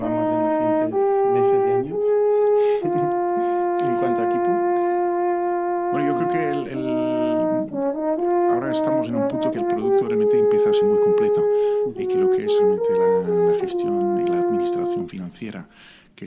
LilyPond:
\new Staff \with { instrumentName = "horn" } { \time 4/4 \tempo 4 = 127 dis'2 g'2 | gis'2 f'2~ | f'1~ | f'2~ f'16 dis'4.~ dis'16~ |
dis'16 cis'8 dis'8 f'4 dis'4 cis'8 dis'16~ | dis'16 f'8 g'8 gis'2~ gis'8.~ | gis'4~ gis'16 fis'4 gis'8. ais'4 | gis'8. fis'16 f'2. | }